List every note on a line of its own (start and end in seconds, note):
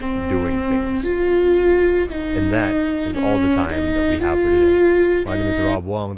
0.00 1.03 C4
1.03 2.09 F4
2.09 3.13 D#4
3.13 3.66 C#4
3.70 4.19 D#4
4.19 5.24 F4
5.27 5.77 D#4